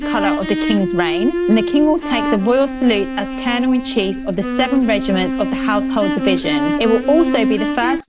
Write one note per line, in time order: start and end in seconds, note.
0.01 0.41 D4
0.42 0.78 D#4
0.78 1.98 F4
2.02 2.39 D4
2.39 4.39 C4
4.41 4.81 B3
4.82 6.01 C4
6.01 6.18 D4
6.18 6.38 C4
6.43 6.82 D4
6.82 7.01 B3
7.01 7.57 C4
7.57 7.77 D4
7.81 8.00 E4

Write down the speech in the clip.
colour of the King's reign, and the King will take the royal salute as Colonel in Chief of the seven regiments of the Household Division. It will also be the first